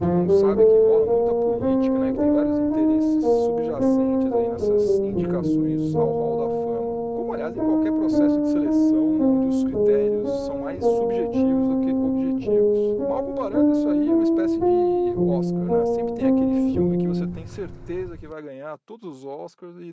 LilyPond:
\new Staff \with { instrumentName = "tuba" } { \time 4/4 \tempo 4 = 111 f8 g8 a4 ais4 c'4 | d'4 dis'4 ais4 c'4 | ais8 gis8 g8 f8 dis4 ais4~ | ais2 dis'4 d'4 |
dis'4 c'4 gis4 cis'4 | ais4 c'2 gis4 | cis'4 d'4 e'4 f'4 | f4 ais4 c'4 f4 | }